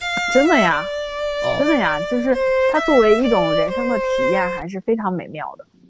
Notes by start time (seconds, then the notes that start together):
0.00 F5
0.46 E5
0.70 D5
2.33 C5
2.74 E5
3.23 D5
3.69 C5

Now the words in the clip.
真的呀，哦，真的呀，就是它作为一种人生的体验，还是非常美妙的。